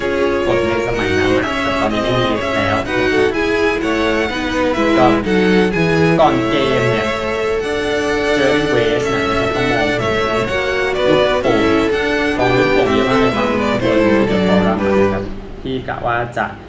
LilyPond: <<
  \new Staff \with { instrumentName = "violin" } { \time 4/4 \tempo 4 = 126 cis''2 fis''4 e''4 | dis''4 e''4 fis''4 gis''4 | fis''2 e''4 fis''4 | gis''4 e''2. |
fis''2. e''4 | fis''4 e''4 fis''4 d''4 | e''4 fis''4 g''4 e''4~ | e''8 d''8 c''4 d''4 b'4 | }
  \new Staff \with { instrumentName = "violin" } { \time 4/4 gis'4 ais'4. c''8 cis''4 | dis''4 cis''4 b'8 a'8 gis'4 | cis''4 b'2 a'4 | gis'4 cis''2. |
d''2. e''4~ | e''8 d''8 cis''2 b'4 | a'2 g'4. a'8 | b'4 a'2 g'4 | }
  \new Staff \with { instrumentName = "viola" } { \time 4/4 f'2 fis'4 gis'4~ | gis'2 fis'4 e'4~ | e'4 dis'4 e'4 dis'4 | e'2 a'2~ |
a'1~ | a'2 fis'2 | e'4 d'2 c'4 | b4 e'4 d'2 | }
  \new Staff \with { instrumentName = "cello" } { \time 4/4 cis'4 ais4 dis'4 cis'4 | c'4 cis'4 dis'4 e'4 | a4 b4 gis4 fis4 | e4 a2. |
d'2. cis'4 | d'4 a4 ais4 b4 | cis'4 d'4 b4 c'4 | gis4 a8 g8 fis4 g4 | }
>>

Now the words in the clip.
กฎในสมัยนั้นอะแต่ตอนนี้ไม่มีแล้วนะครับก็ก่อนเกมเนี่ยเจอร์รี่เวสนะครับก็มองเห็นลูกโป่งกองลูกโป่งเยอะมากเลยวางอยู่ข้างบนที่เดอะฟอรัมนะครับที่กะว่าจะ